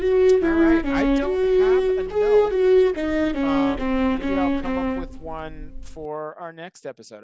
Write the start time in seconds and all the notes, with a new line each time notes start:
0.00 F#4
0.42 E4
0.84 C#4
1.23 F#4
2.10 G#4
2.51 F#4
2.95 D#4
3.34 C#4
3.78 C4
4.21 C#4
4.63 C4